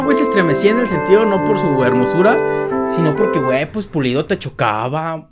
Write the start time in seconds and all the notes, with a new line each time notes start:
0.00 A3 C4 E4 C5
0.45 G3
0.90 F#3 D4 A4
1.35 D3 F#4
1.78 G3 G4 B4
2.26 A3
2.69 C4 E4 A4
3.14 A3 C4 B4
3.35 C5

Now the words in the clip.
güey, se estremecía en el sentido no por su hermosura, sino porque, güey, pues pulido te chocaba,